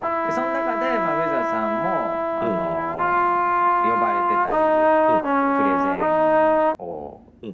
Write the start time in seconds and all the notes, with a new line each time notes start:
0.02 E4
2.98 F4
4.51 D#4
5.23 C#4
6.00 D#4